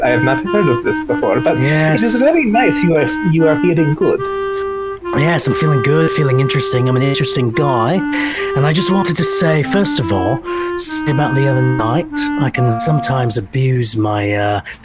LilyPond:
\new Staff \with { instrumentName = "clarinet" } { \time 4/4 \tempo 4 = 144 dis'4 f'4 dis'8 d'8 dis'4~ | dis'2 d'4 dis'4 | d'4 dis'8 f'8 g'2 | f'4 g'2.~ |
g'2 f'4 d'4 | g'4 f'4 g'4 c'8 d'8 | e'4 f'4 dis'2~ | dis'4 d'4 ais2 | }